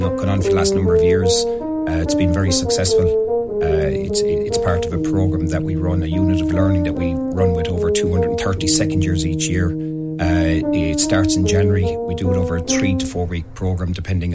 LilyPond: \new Staff \with { instrumentName = "tuba" } { \time 4/4 \tempo 4 = 147 c'4 g4 a4 ais4 | dis'4 d'4 c'8 ais8 a4 | ais8 gis8 g4 gis4 ais4 | dis2. dis'4 |
d'4 c'4 ais4 gis4 | ais4 dis2.~ | dis4 dis'4 d'4 dis'4 | gis4 ais4 b4 c'4 | }